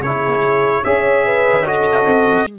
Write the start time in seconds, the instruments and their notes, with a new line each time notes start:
0.00 tuba C#3, trombone E4, horn G#4, trumpet C#5
0.84 tuba C#4, trombone G#4, horn C#5, trumpet E5
1.25 horn B4
1.65 trombone F#4, horn A4, trumpet D#5
2.05 tuba C4